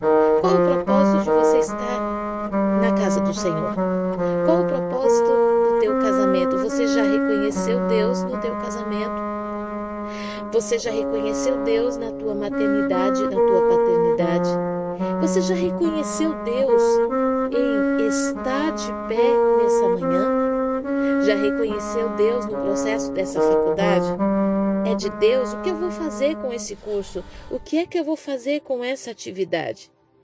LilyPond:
\new Staff \with { instrumentName = "bassoon" } { \time 4/4 \tempo 4 = 72 dis8 f8 g8 dis8 gis4 g4 | gis8 fis8 f4 ais4 c'4 | cis'4 fis4 gis2~ | gis4 cis2 cis'8 c'8 |
ais4 f4 fis4 gis4 | ais8 c'8 cis'4 gis4 ais4 | c'4 cis'4 gis4 cis4 | dis8 f8 g4 gis2 | }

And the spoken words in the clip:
Qual o propósito de você estar na casa do Senhor? Qual o propósito do teu casamento? Você já reconheceu Deus no teu casamento? Você já reconheceu Deus na tua maternidade, na tua paternidade? Você já reconheceu Deus em estar de pé nessa manhã? Já reconheceu Deus no processo dessa faculdade? É de Deus o que eu vou fazer com esse curso? O que é que eu vou fazer com essa atividade?